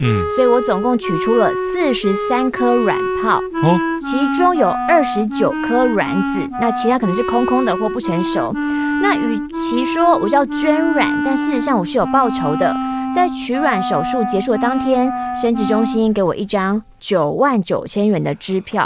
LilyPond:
\new Staff \with { instrumentName = "clarinet" } { \time 4/4 \tempo 4 = 120 gis'2 fis'2 | gis'4 fis'2 e'4 | cis'4 b4. cis'8 dis'4 | cis'4 b4 fis'2 |
e'4 d'2 e'4~ | e'4 d'2. | c'2. b4~ | b4 c'4 b4 c'4 | }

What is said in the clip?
嗯，所以我总共取出了四十三颗卵泡。哦，oh. 其中有二十九颗卵子，那其他可能是空空的或不成熟。那与其说我叫捐卵，但事实上我是有报酬的。在取卵手术结束的当天，生殖中心给我一张九万九千元的支票。